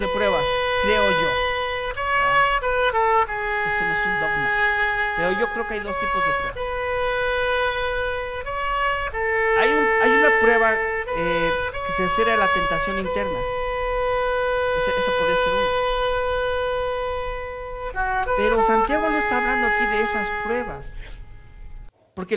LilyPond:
\new Staff \with { instrumentName = "oboe" } { \time 4/4 \tempo 4 = 92 b'2. cis''4 | b'8 a'8 gis'2.~ | gis'4 cis''4 b'2~ | b'4 cis''4 a'2~ |
a'4 b'4 cis''2 | b'1~ | b'2.~ b'8 fis'8 | b'8 a'8 gis'2. | }